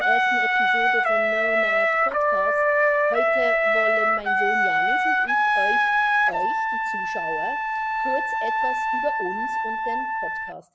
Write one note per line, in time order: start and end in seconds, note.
0.00 1.05 F#5
1.05 2.10 E5
2.13 3.14 D5
3.14 4.19 E5
4.24 5.27 F#5
5.27 6.32 G#5
6.32 10.52 A5